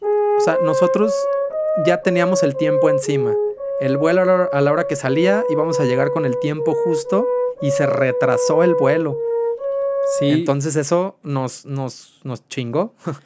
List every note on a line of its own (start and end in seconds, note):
0.02 0.50 G#4
0.50 0.99 C5
0.99 1.50 C#5
1.50 2.01 D#5
2.02 2.53 C#5
2.53 3.03 C5
3.03 3.53 G#4
3.56 5.04 C#5
5.04 6.55 B4
6.55 7.04 A#4
7.04 7.54 B4
7.56 8.05 C#5
8.05 9.06 B4
9.08 9.57 A#4
9.57 10.33 C#5